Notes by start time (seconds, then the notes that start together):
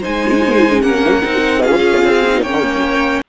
0.00 G#3 D#4 C5 G#5
0.82 A#3 C#4 A#4 F#5
1.23 C4 D#4
1.61 C#4 F4 G#4 F5
2.04 C4
2.27 D#4
2.41 A#3 C#4 C#5 G5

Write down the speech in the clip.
и лебеди с удовольствием это зерно ели.